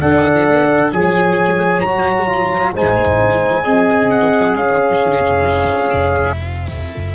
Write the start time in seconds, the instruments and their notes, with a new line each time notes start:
0.00 tuba D4, trombone A4, horn D5, trumpet F#5
0.92 tuba F3, trombone G#4, horn C#5, trumpet G#5
1.80 tuba F#3, trombone F#4, trumpet A#5
2.28 trombone F4
2.74 tuba G#3, trombone D#4, horn C5, trumpet G#5
3.63 tuba C4, trombone G#4, horn D#5
4.10 trumpet F#5
4.55 tuba C#4, horn C#5, trumpet F5